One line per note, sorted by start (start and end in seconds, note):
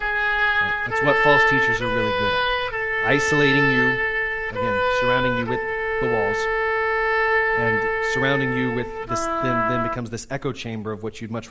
0.00 0.90 G#4
0.90 1.80 A4
1.80 2.71 B4
2.71 4.52 A4
4.55 5.45 B4
5.46 9.07 A4
9.07 9.96 E4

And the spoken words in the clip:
Right? It's what false teachers are really good at isolating you, again, surrounding you with the walls, and surrounding you with this, then, then becomes this echo chamber of what you'd much